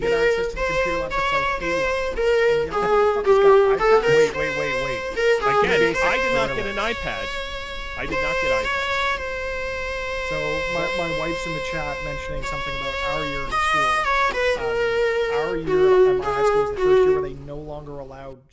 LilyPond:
\new Staff \with { instrumentName = "viola" } { \time 4/4 \tempo 4 = 111 ais'4 c''4 cis''4 c''4 | ais'4 gis'4 g'4 a'8 ais'8 | c''4. ais'8 gis'8 ais'8 c''4 | cis''2. c''4 |
cis''4 c''2.~ | c''2. cis''4~ | cis''4 dis''4 cis''8 b'8 ais'4~ | ais'4 fis'4 gis'4 fis'4 | }